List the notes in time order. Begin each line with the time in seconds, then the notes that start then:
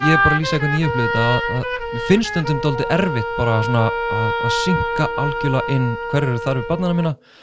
0.00 G4
0.42 C5
0.59 G#4
0.81 A#4
1.61 B4
1.79 A#4
2.23 G#4
2.43 A#4